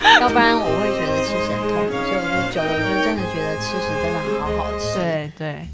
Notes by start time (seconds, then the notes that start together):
0.00 D#4 G4 A#4 D#5
0.62 C4 C5
1.25 G#3 G#4
1.88 C#4 C#5 F5
2.21 C5 F5
2.52 D#4 A#4 D#5 G5
2.83 C#5
3.16 G#3 G#4 C5 G#5
4.45 D#5